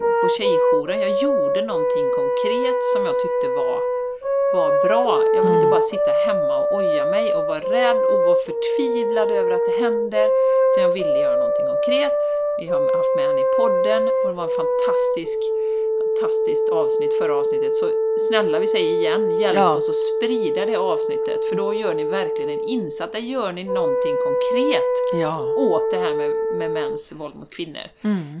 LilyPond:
\new Staff \with { instrumentName = "horn" } { \time 4/4 \tempo 4 = 71 ais'8 b'8 cis''4 b'2~ | b'4 cis''4 a'4 d''4~ | d''4 c''4 ais'2 | c''4 d''2 c''4~ |
c''4 b'4 a'2~ | a'1~ | a'1 | b'2 a'2 | }